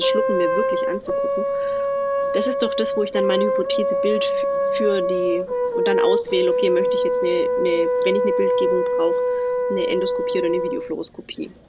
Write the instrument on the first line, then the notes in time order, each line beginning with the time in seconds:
horn
0.00 C5
1.05 C#5
3.13 C5
3.64 C#5
5.47 B4
5.71 A#4
6.27 B4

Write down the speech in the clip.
Schlucken mir wirklich anzugucken. Das ist doch das, wo ich dann meine Hypothese bild für die und dann auswähle, okay, möchte ich jetzt eine, eine wenn ich eine Bildgebung brauche, eine Endoskopie oder eine Videofluoroskopie